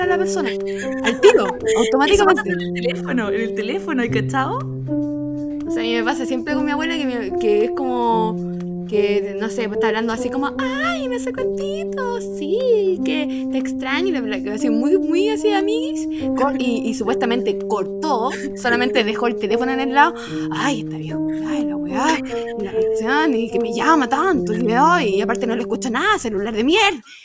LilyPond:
\new Staff \with { instrumentName = "tuba" } { \time 4/4 \tempo 4 = 74 g4 c'8 b8 a8 g8 f4 | g4 c4 d'4 e'4 | c'4 f'4 f4 g4 | a8 b8 c'4 g2 |
c'2 d'4 dis'4 | c'4 g2 gis4 | ais4 dis4 dis'8 d'8 c'8 ais8 | a4 ais4 f4 g4 | }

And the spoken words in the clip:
a la persona. Al tiro, Eso automáticamente. en el teléfono, en el teléfono, ¿hay cachado? O sea, a mí me pasa siempre con mi abuela que, me- que es como que, no sé, pues está hablando así como, ay, no sé cuántito, sí, que te extraño, y bla, bla, bla", así muy, muy así amiguis, y, y supuestamente cortó, solamente dejó el teléfono en el lado, ay, esta vieja culiá, y la weá, y la cuestión, y que me llama tanto, y, doy, y aparte no le escucho nada, celular de miel,